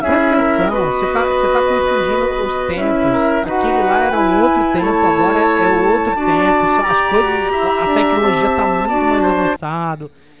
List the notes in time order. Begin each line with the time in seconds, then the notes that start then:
0.00 C#4 E4 G#4 E5
0.37 A#4
0.69 B3 F#4 B4 D#5
2.74 C#4 E4 E5
3.12 A#4
3.43 D#4 F#4 B4 F#5
4.11 E4 G#5
4.79 A3 C#5 A5
6.14 D4 F#4 D5
6.83 G4 A#5
7.21 F#4
7.51 E4 E5
7.86 D4
8.21 C4 A5
8.88 D4 F#4 D5
9.22 C5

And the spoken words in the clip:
presta atenção. Você tá, tá confundindo os tempos. Aquele lá era um outro tempo, agora é, é outro tempo. As coisas, a, a tecnologia tá muito mais avançado.